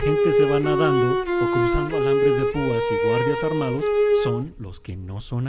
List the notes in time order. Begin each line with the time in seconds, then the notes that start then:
0.00 G#4
0.63 F#4
1.25 F4
1.91 G#4
2.53 A#4
3.78 G#4